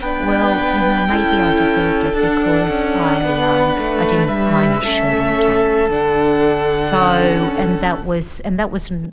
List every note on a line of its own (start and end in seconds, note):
0.00 1.07 B3
0.00 1.09 D4
0.00 1.07 B4
0.00 2.14 G5
1.07 2.13 C#4
1.07 2.15 E4
1.07 3.21 A4
2.13 2.67 D4
2.13 4.83 D4
2.13 4.27 F#5
2.67 3.21 C#4
3.22 3.75 B3
3.22 4.83 B4
3.78 4.28 A3
4.27 4.81 G3
4.27 5.88 E5
4.83 5.88 A3
4.83 5.89 C#4
4.83 8.04 A4
5.88 8.02 D3
5.88 6.96 D4
5.88 8.05 F#5
6.96 8.03 C#4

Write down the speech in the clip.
well, you know, maybe I deserved it because I um, I didn't iron his shirt on time. So, and that was, and that was